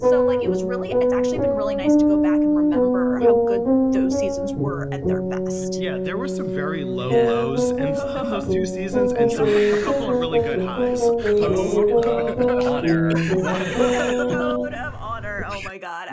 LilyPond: \new Staff \with { instrumentName = "tuba" } { \time 4/4 \tempo 4 = 131 b4 fis4 b4 cis'4 | d'2 b4 ais4 | c'4 cis'4 cis4 fis4~ | fis2.~ fis8 ais8~ |
ais8 b8 cis'4. fis4 b8 | ais8 gis4 cis'8 b8 ais8 fis8 b8 | ais8 gis8 fis8 gis8 ais4 b4 | e4 fis4 b2 | }